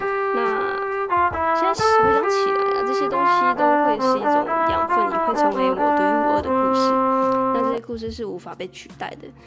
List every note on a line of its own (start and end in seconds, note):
0.00 1.09 G4
1.09 1.31 F4
1.33 1.77 E4
1.79 2.22 A4
2.22 3.11 G4
3.12 3.56 F4
3.56 3.98 D4
3.98 4.20 C4
4.23 4.45 D4
4.46 4.89 E4
4.89 5.11 F4
5.11 5.33 E4
5.34 5.54 D4
5.54 5.76 C4
5.77 6.43 D4
6.43 7.77 C4